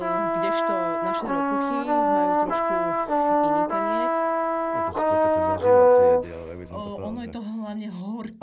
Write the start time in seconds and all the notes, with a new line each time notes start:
0.00 E4
1.27 C#4
1.86 D4
2.49 E4
3.08 D4
3.69 E4
4.97 D#4
5.60 B3